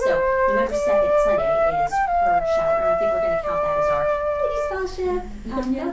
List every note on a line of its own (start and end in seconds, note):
0.00 0.68 C5
0.70 1.37 D5
1.37 1.71 E5
1.71 1.88 F5
1.90 2.07 G5
2.07 2.40 F5
2.40 3.42 E5
3.42 4.79 D5